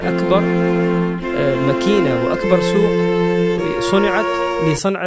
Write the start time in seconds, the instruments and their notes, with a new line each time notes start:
0.00 cello F3, viola A3, violin C4 F4
1.19 cello A3, viola C4, violin F4 C5
2.40 cello F3, viola F4, violin A4
3.57 cello A#3, violin A#4 C#5